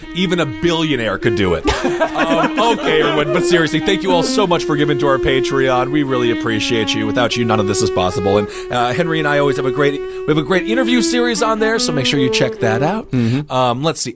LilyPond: \new Staff \with { instrumentName = "viola" } { \time 4/4 \tempo 4 = 148 dis'2. f'8 gis'8 | g'8 f'8 dis'2 gis'8 g'8 | f'4 dis'4 c'4 f'4~ | f'2. dis'4 |
cis'2 fis'2 | gis'4 fis'2.~ | fis'2 e'2 | d'8 cis'8 b4 a4 g4 | }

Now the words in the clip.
Even a billionaire could do it. um, okay, everyone. But seriously, thank you all so much for giving to our Patreon. We really appreciate you. Without you, none of this is possible. And uh, Henry and I always have a great we have a great interview series on there. So make sure you check that out. Um, let's see.